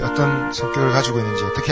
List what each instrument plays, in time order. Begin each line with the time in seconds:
0.00 bassoon A#2, clarinet D4, oboe F4, flute A#4
0.56 bassoon A#3, clarinet F4, oboe A#4, flute D5
1.11 clarinet G#4, flute A#4, oboe D5